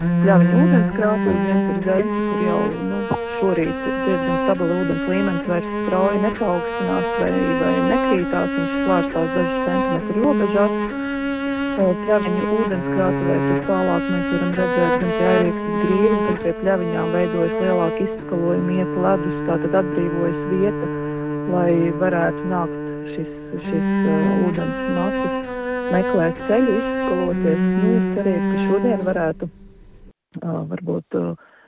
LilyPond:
\new Staff \with { instrumentName = "cello" } { \time 4/4 \tempo 4 = 66 f4 g4 gis4 ais4 | c'4 cis'4 gis4 ais4 | c'4 cis'4 c'4 gis4 | cis'4 gis4 cis4 cis'4 |
b8 a8 gis4 a2 | d1~ | d2 g4 c'4 | b4 c'4 fis4 g4 | }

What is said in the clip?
pļaviņu ūdenskrātu, viens ir zeļķi, kur jau nu, šorīt diezgan stabili ūdens līmenis vairs strauji nepaukstinās vai, vai nekrītās, viņš svārstās dažu centimetru robežās. Uh, pļaviņu ūdenskrātuvē tur tālāk mēs varam redzēt gan pie airiekstas grīvas, gan pie pļaviņām veidojas lielāka izskalojuma, iet ledus, tātad atbrīvojas vieta uh, lai varētu nākt šis, šis uh, ūdens masas meklēt ceļu, izskaloties. Nu, ir cerība, ka šodien varētu uh, varbūt, uh,